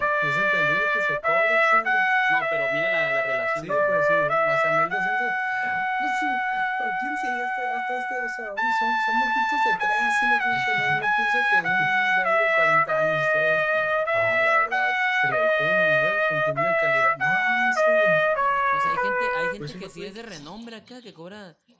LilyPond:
\new Staff \with { instrumentName = "trumpet" } { \time 4/4 \tempo 4 = 98 d''2 e''4 fis''4 | e''2 d''4 e''4 | fis''1~ | fis''2 a''2 |
gis''4 fis''4 gis''4 fis''4 | e''4 dis''2 e''4 | fis''4 dis''2 e''4 | fis''4 dis''4 cis''4 b'4 | }